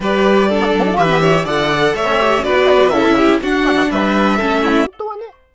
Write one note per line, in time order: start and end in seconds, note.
0.00 0.72 G3
0.00 0.50 G4
0.00 0.48 B4
0.00 0.96 D5
0.48 0.96 D4
0.48 0.97 A4
0.72 0.96 F#3
0.96 1.44 E3
0.96 1.44 G4
0.96 1.21 B4
0.96 1.45 E5
1.21 1.44 C#5
1.44 1.93 D3
1.44 2.17 A4
1.44 1.93 D5
1.44 1.95 F#5
1.94 2.43 A3
1.94 2.44 C#5
1.94 2.43 E5
2.20 2.43 G4
2.43 2.92 B3
2.43 2.91 F#4
2.43 2.93 B4
2.43 2.88 D5
2.88 3.40 C#4
2.88 3.42 E4
2.88 3.16 A4
2.88 3.37 E5
3.16 3.40 G4
3.41 3.90 D4
3.41 4.39 D4
3.41 3.90 F#4
3.41 3.91 F#5
3.90 4.39 G3
3.90 4.36 B4
3.90 4.87 E5
4.36 4.87 A3
4.36 4.87 C#4
4.36 4.61 A4
4.62 4.86 E4